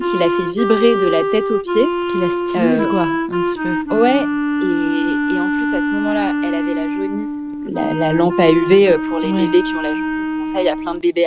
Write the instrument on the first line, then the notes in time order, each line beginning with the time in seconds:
clarinet
0.00 F4
0.55 G4
1.64 F4
2.75 E4
3.29 F4
3.55 D#4
3.85 D4
7.71 D#4
8.26 F4
8.82 D#4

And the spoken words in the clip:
qui la fait vibrer de la tête aux pieds. Qui la stimule, euh, quoi, un petit peu. Ouais. Et, et, en plus, à ce moment-là, elle avait la jaunisse, la, lampe à UV euh, pour les bébés qui ont la jaunisse. Bon, ça, il y a plein de bébés